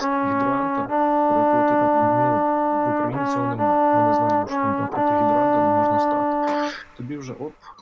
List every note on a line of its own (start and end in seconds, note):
0.00 0.88 C#4
0.88 3.12 D4
3.13 3.57 C#4
3.57 4.47 D4
4.47 4.92 C#4
4.95 6.74 D4